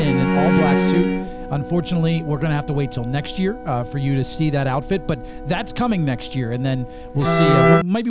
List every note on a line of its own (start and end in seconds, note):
0.00 1.24 F#3
0.00 1.22 C#4
0.00 1.22 A#4
0.00 7.20 F#5
1.22 7.23 B3
1.22 7.21 D#4
1.22 7.82 B4
7.21 7.82 E3
7.21 7.81 G4
7.21 7.82 E5